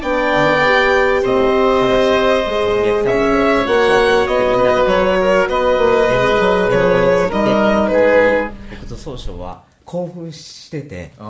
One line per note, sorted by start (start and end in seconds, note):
0.00 1.22 B3
0.00 0.61 D4
0.00 1.21 D5
0.00 1.23 G5
0.65 2.46 G4
1.21 2.43 C4
1.21 3.03 C5
1.21 3.06 D#5
2.45 3.06 G#3
2.45 3.64 G#4
3.06 3.66 C#4
3.06 4.57 C#5
3.06 3.66 E5
3.64 4.26 A#3
3.64 6.07 F#4
3.64 4.27 F#5
4.26 4.85 B3
4.26 4.87 D#5
4.57 5.18 B4
4.85 5.46 F#3
4.85 5.48 C#5
5.21 5.49 A#4
5.48 5.77 B3
5.48 7.28 B4
5.48 6.70 D#5
5.77 6.07 A#3
6.08 6.39 G#3
6.08 7.29 G#4
6.39 6.69 F#3
6.70 7.31 F3
6.70 7.31 C#5
7.28 7.90 G3
7.28 8.50 D#4
7.28 7.89 A#4
7.28 7.87 D#5
7.87 8.50 G#3
7.87 8.53 G#4
7.87 8.48 B4